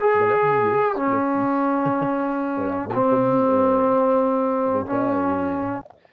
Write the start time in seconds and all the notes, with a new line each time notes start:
0.00 G#4
0.95 C#4
2.93 C4
4.86 C#4